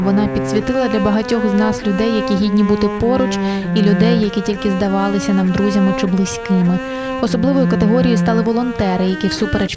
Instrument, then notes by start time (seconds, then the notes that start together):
cello
0.01 C3
0.61 C4
1.20 B3
1.82 C4
2.41 G#3
3.01 G3
3.63 F3
4.24 A#3
4.55 C4
4.86 C#4
5.47 C4
6.08 A#3
6.65 C4
7.27 F3
8.48 A#3
9.09 D#4
9.41 D4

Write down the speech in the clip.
Вона підсвітила для багатьох з нас людей, які гідні бути поруч, і людей, які тільки здавалися нам друзями чи близькими. Особливою категорією стали волонтери, які всупереч